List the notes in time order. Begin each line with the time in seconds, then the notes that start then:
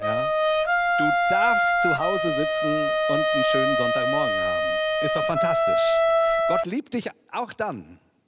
0.00 D#5
0.66 F5
1.98 D#5
5.33 E5